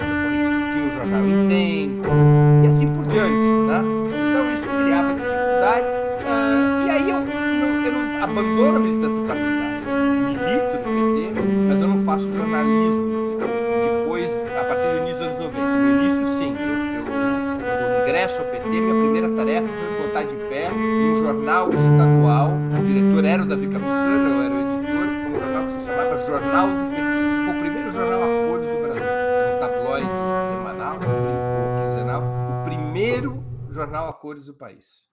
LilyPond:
\new Staff \with { instrumentName = "double bass" } { \time 4/4 \tempo 4 = 58 d'4 g4 d4 a4 | d'8 cis'8 b4 cis'4 d'4 | a4 d'8 cis'8 b8 a8 g4 | a4 ais4 b4 cis'4 |
d'8 cis'8 b4 a4 gis4 | a4 d4 g4 cis'4 | d'8 c'8 b8 cis'8 d'4 ais4 | b4 fis4 b,2 | }